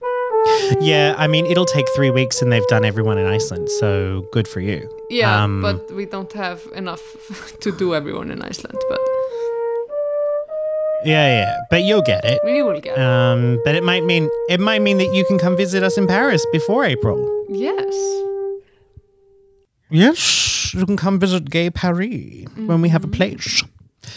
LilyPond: \new Staff \with { instrumentName = "horn" } { \time 4/4 \tempo 4 = 103 b'8 a'8 g'4 c''2 | b'4 a'4 gis'4 a'4~ | a'1~ | a'2. c''4 |
ais'4 d''4 dis''4 f''4 | dis''4 d''4 c''4 ais'4~ | ais'4 c''2 ais'4~ | ais'4 gis'4 g'2 | }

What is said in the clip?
Yeah, I mean, it'll take three weeks and they've done everyone in Iceland. So, good for you. Yeah, Um, but we don't have enough to do everyone in Iceland, but Yeah, yeah, but you'll get it. we will get. Um, but it might mean it might mean that you can come visit us in Paris before April. yes. Yes, you can come visit Gay Paris when we have a place.